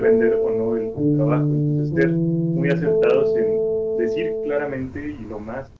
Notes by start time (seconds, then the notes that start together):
0.00 A3
0.96 D3
1.91 E3
2.84 A3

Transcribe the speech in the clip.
vender o no el trabajo. Entonces, ser muy acertados en decir claramente y lo más